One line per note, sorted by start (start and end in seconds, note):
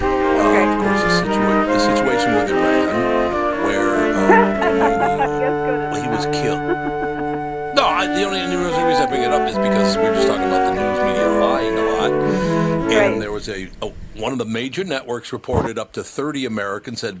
0.00 0.20 C4
0.00 0.81 D#4
0.00 0.40 G4
0.00 0.84 C5
0.20 0.40 A#3
0.40 0.79 G#3
0.40 1.23 G#4
0.79 1.00 G3
0.79 1.22 F4
0.79 1.25 D5
1.05 1.24 F3
1.22 1.65 G3
1.22 2.05 D#4
1.22 1.65 A#4
1.22 1.66 D#5
1.65 2.07 G#3
1.65 2.06 C5
1.65 2.49 F5
2.06 2.47 A#3
2.06 2.46 D4
2.06 2.27 A#4
2.30 2.46 G#4
2.46 2.88 C4
2.46 2.87 D#4
2.46 2.87 G4
2.46 3.32 D#5
2.88 3.31 A3
2.88 3.32 C4
2.88 3.50 F4
3.32 3.94 A#3
3.32 4.55 D4
3.32 3.52 D5
3.52 3.73 E4
3.52 3.72 C#5
3.73 4.14 F4
3.73 3.92 D5
3.92 4.14 A3
3.92 4.75 E5
4.14 4.55 G3
4.14 4.56 A#4
4.55 4.97 A3
4.55 4.96 C#4
4.55 8.68 A4
4.76 5.17 F5
4.96 7.86 D3
4.96 9.92 D4
5.18 8.70 F#5
7.86 8.27 D4
8.28 8.67 C#4
8.67 9.09 B3
8.67 9.07 B4
8.67 9.08 G5
9.07 9.53 A3
9.07 9.48 F#4
9.07 9.50 F#5
9.52 9.94 G3
9.52 9.94 B4
9.52 10.34 E5
9.92 10.35 A3
9.92 10.75 C#4
9.92 10.13 A4
10.13 10.34 G4
10.34 10.76 A#3
10.34 11.18 F#4
10.34 10.75 F#5
10.75 11.58 B3
10.75 11.14 B3
10.75 11.57 D5
11.14 11.55 G#3
11.14 11.99 E4
11.57 12.21 A3
11.57 11.99 A3
11.57 11.98 C#5
11.98 12.41 D3
11.98 12.40 F#4
11.98 12.81 B4
12.25 12.32 G#3
12.32 12.42 F#3
12.41 12.82 E3
12.41 12.79 G#3
12.41 13.26 E4
12.79 13.23 A2
12.79 13.21 C#4
12.79 13.25 A4